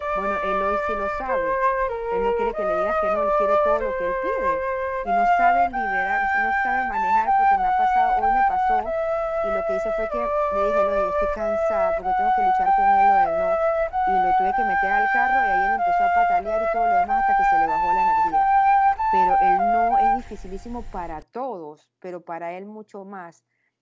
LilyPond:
\new Staff \with { instrumentName = "flute" } { \time 4/4 \tempo 4 = 95 d''2 c''4 ais'4 | dis''4 d''4 c''2 | f''4 g''2 a''8 g''8 | fis''4 g''8 fis''8 e''2 |
d''2 e''4 fis''4 | g''4 e''4 fis''4 g''4~ | g''4 f''4 e''8 f''8 g''4 | a''4 g''4 a''8 g''8 f''8 g''8 | }